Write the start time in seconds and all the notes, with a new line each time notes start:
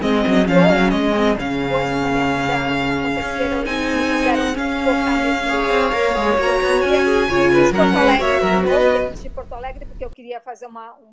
0.00 G#3 C4 G#4 D#5
0.26 F#3
0.45 F3 C#4 F5
0.69 F#3
0.90 G#3 D#5
1.16 C4
1.37 C#3 C#4 F5
3.21 C#4
3.64 C4 D#4 G#5
4.33 F#5
4.54 C#4 F5
5.47 G#4 C#5
5.69 C4
5.92 A#3 A#4
6.13 G#3 G#4
6.37 A#3 F#4 A#5
6.61 B3
6.81 C#4 G#5
7.04 G#4
7.29 C#3 F4 C#5
7.52 B4
7.71 F#3 C#4 A#4 F#5
7.93 G#3 B4
8.18 A#3 F#4 C#5 E5
8.41 F#3 A#4
8.66 B3 B4 D#5